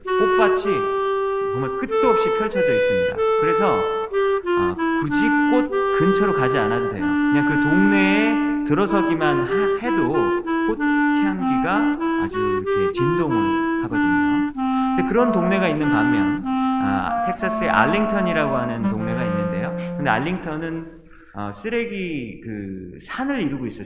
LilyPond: \new Staff \with { instrumentName = "clarinet" } { \time 4/4 \tempo 4 = 95 fis'4 g'2 a'4 | b'4 a'4. g'8 f'8 e'8 | d'4 g'2 d'4~ | d'2 e'8 f'8 g'8 e'8 |
f'8 e'8 d'4 c'8 d'8 e'8 fis'8 | g'8 f'8 e'4 d'4 c'4 | a4 d'4 c'4 ais8 a8~ | a4.~ a16 g16 f2 | }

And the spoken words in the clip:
꽃밭이 정말 끝도 없이 펼쳐져 있습니다. 그래서 어, 굳이 꽃 근처로 가지 않아도 돼요. 그냥 그 동네에 들어서기만 하, 해도 꽃향기가 아주 이렇게 진동을 하거든요. 근데 그런 동네가 있는 반면 아, 텍사스의 알링턴이라고 하는 동네가 있는데요. 근데 알링턴은 어, 쓰레기 그 산을 이루고 있어요.